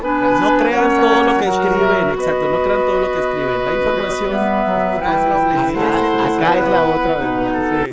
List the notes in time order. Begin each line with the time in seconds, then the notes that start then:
0.00 B3 D4 B4 G#5
0.70 A#3 C#4 C#5 F#5
1.43 F#3 F#4 A#4
1.78 E5
2.15 B3 B4 D#5
4.29 G3 B3 E5
4.65 F#3
5.00 E3 E4 G5
5.73 A3 C5 F#5
6.43 B3 B4
7.16 B2 D#4
7.53 A4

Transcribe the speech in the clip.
Francisco, no ¿de crean dónde todo lo que escriben, exacto, no crean todo lo que escriben. La es que información... es, es muy Fran fácil Robles, escribir sí, Acá, es acá es la otra verdad. Sí.